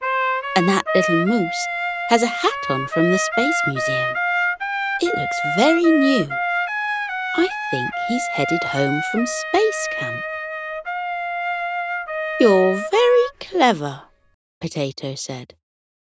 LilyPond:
\new Staff \with { instrumentName = "trumpet" } { \time 4/4 \tempo 4 = 144 c''4 cis''4 dis''4 f''4~ | f''2 cis''4 dis''4 | f''4 dis''4 f''4 g''4 | f''2 dis''4 f''4 |
gis''4 fis''4 gis''4 f''4~ | f''4 fis''4 dis''2~ | dis''2 f''2~ | f''4 dis''2 cis''4 | }